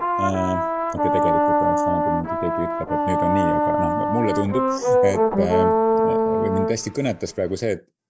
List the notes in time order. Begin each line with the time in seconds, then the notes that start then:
0.00 F4
0.33 E4
0.96 D4
2.24 E4
2.87 D4
4.49 C4
4.80 B3
5.15 A3
5.33 G3
5.47 A3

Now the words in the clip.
äh, okei okay,, tegelikult oleks ka nagu mingi, keegi ütleb, et nüüd on nii, aga noh, mulle tundub, et äh, või mind hästi kõnetas praegu see, et